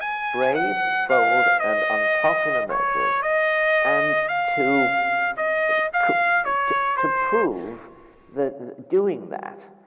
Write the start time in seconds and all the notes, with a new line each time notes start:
0.00 G#5
0.54 F#5
1.09 F5
1.59 D#5
2.69 C#5
3.22 D#5
4.28 F5
5.36 D#5
5.93 F5
6.44 C#5
6.96 C5